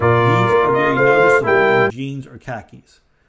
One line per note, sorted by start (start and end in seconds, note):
0.00 0.48 A#2
0.00 1.43 F4
0.00 0.94 A#4
0.00 0.72 D5
0.49 0.97 A#3
0.73 0.95 D#5
0.95 1.45 A3
0.95 1.44 C5
0.95 1.43 F5
1.43 1.90 G3
1.43 1.90 E4
1.43 1.90 A#4
1.43 1.90 G5